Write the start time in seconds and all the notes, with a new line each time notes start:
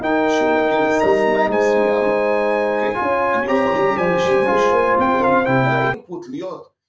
0.00 D#4 A#4 G5
1.00 G3 A#5
1.48 G#3 C5 G#5
2.94 F4 C#5
3.01 C#4
3.48 C4 G4 A#5
3.74 G3
3.96 F3 C5 G#5
4.24 G3
4.45 G#3 F4
4.72 A#3
4.98 C4 G5
5.23 F5
5.45 C3 E4 G5
5.69 A#4